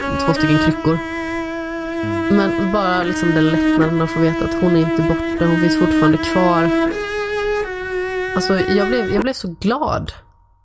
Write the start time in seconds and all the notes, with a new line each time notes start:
0.00 C#4
0.36 D#4
0.71 E4
3.04 D#4
3.84 E4
5.37 D#4
6.13 E4
6.91 G#4
7.63 F#4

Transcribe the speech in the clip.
två stycken kryckor. mm, Men bara liksom den lättnaden att få veta att hon är inte borta, hon finns fortfarande kvar. Alltså jag blev, jag blev så glad.